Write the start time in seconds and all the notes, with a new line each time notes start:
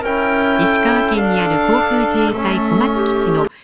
0.00 C#4 E4 A#4 G5
0.59 A4
1.16 D4 F5
2.32 A3 C#4 E5
2.94 G4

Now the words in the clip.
石川県にある航空自衛隊小松基地の